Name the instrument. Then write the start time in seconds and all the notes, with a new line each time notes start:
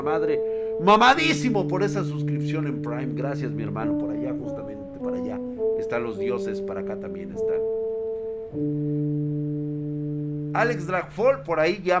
tuba
0.00 A3
1.14 D3
3.80 D4
4.42 C#4
4.99 B3
5.56 A3
6.15 G3
7.33 A3
8.52 D3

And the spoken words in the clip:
madre. Mamadísimo por esa suscripción en Prime. Gracias, mi hermano. Por allá, justamente para allá. Están los dioses, para acá también están. Alex Dragfall por ahí ya